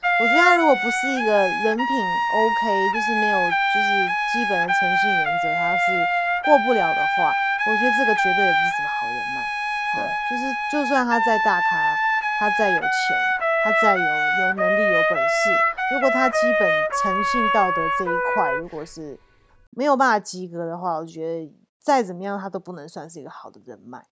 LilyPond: \new Staff \with { instrumentName = "trumpet" } { \time 4/4 \tempo 4 = 103 f''4 fis''4 gis''4 ais''4~ | ais''4 gis''4 g''4 gis''4 | g''4 f''2 g''4~ | g''4 gis''4 g''4 gis''4~ |
gis''2. a''4~ | a''4 gis''4 fis''4 e''4 | fis''4 dis''4 e''4 fis''8 e''8 | dis''4 cis''2 b'4 | }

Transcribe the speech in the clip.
我觉得他如果不是一个人品 OK，就是没有就是基本的诚信原则，他是 过不了的话，我觉得这个绝对也不是什么好人脉。对，就是就算他再大咖，他再有钱，他再有有能力、有本事，如果他基本诚信道德这一块如果是没有办法及格的话，我觉得再怎么样他都不能算是一个好的人脉。